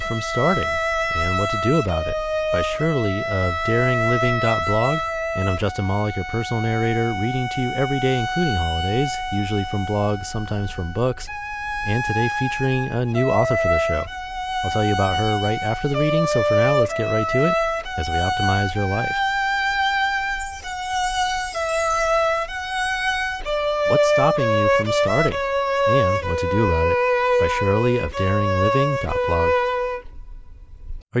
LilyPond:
\new Staff \with { instrumentName = "violin" } { \time 4/4 \tempo 4 = 64 e''2 dis''4 e''4~ | e''2 fis''2~ | fis''1 | gis''2 e''4 fis''4~ |
fis''4 d''4 e''4 fis''4 | g''2 fis''4 e''4 | fis''4 d''4 cis''8 d''16 e''16 cis''4 | b'2 cis''4 b'4 | }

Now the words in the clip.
from Starting and What to Do About It by Shirley of daringliving.blog. And I'm Justin Malik, your personal narrator, reading to you every day, including holidays, usually from blogs, sometimes from books, and today featuring a new author for the show. I'll tell you about her right after the reading. So for now, let's get right to it as we optimize your life. What's stopping you from starting? And What to Do About It by Shirley of daringliving.blog. Are